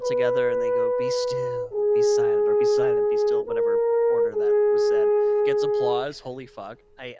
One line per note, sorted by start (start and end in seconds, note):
0.00 1.71 B4
1.71 3.45 G#4
3.47 4.32 A#4
4.32 6.06 G#4